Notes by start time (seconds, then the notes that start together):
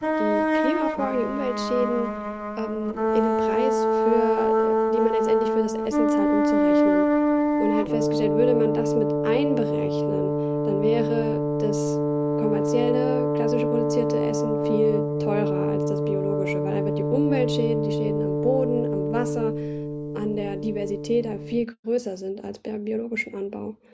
0.01 D#4
0.97 G#3
2.95 A3
5.89 D4
7.86 D3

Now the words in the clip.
die Klimafolgen, die Umweltschäden ähm, in den Preis für, äh, die man letztendlich für das Essen zahlt, umzurechnen und halt festgestellt, würde man das mit einberechnen, dann wäre das kommerzielle, klassische produzierte Essen viel teurer als das biologische, weil einfach die Umweltschäden, die Schäden am Boden, am Wasser, an der Diversität halt viel größer sind als beim biologischen Anbau